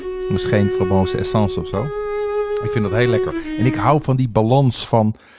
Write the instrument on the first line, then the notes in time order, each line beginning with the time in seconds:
viola
0.00 F#4
1.73 G#4
2.86 F#4
3.31 E4
3.43 D#4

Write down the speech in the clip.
Dus geen frambozen essence of zo. Ik vind dat heel lekker. En ik hou van die balans van